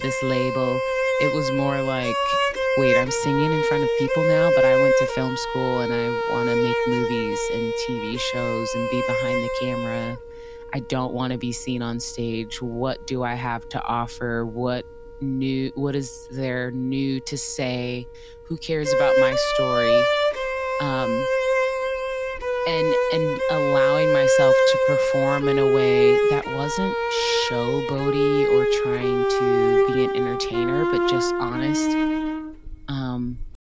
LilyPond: \new Staff \with { instrumentName = "violin" } { \time 4/4 \tempo 4 = 59 c''2 cis''8 c''8 ais'4 | c''4 ais'2. | c''2 ais'2~ | ais'1~ |
ais'2~ ais'8 c''8 d''4 | c''2 b'4 c''4~ | c''4 gis'4 ais'4. gis'8~ | gis'8 g'4. f'4 dis'4 | }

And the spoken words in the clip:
this label. It was more like, wait, I'm singing in front of people now, but I went to film school and I want to make movies and TV shows and be behind the camera. I don't want to be seen on stage. What do I have to offer? What new what is there new to say? Who cares about my story? Um and and allowing myself to perform in a way that wasn't showboaty or trying to be an entertainer, but just honest. Um